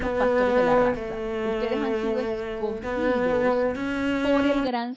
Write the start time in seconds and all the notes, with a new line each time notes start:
0.02 B3
0.95 A3
2.83 B3
3.75 C#4